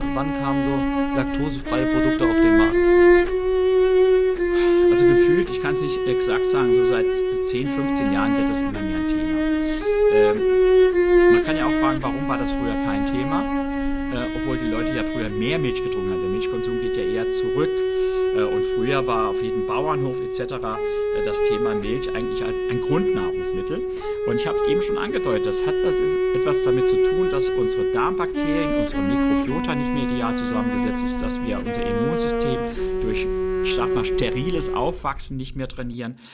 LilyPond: \new Staff \with { instrumentName = "viola" } { \time 4/4 \tempo 4 = 55 cis'4. dis'8 e'8 f'8 fis'4 | f'4 fis'2 cis'4 | dis'4 gis'8 fis'8 f'8 dis'8 cis'4~ | cis'4 dis'4 fis'2~ |
fis'2. gis'4 | fis'2 gis'4 fis'4~ | fis'2 d'8 cis'8 b4~ | b4 ais4 fis2 | }